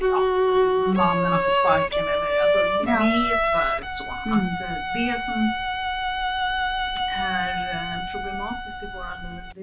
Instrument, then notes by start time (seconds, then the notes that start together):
violin
0.00 F#4
0.95 C#5
1.91 D5
2.86 E5
3.81 F#5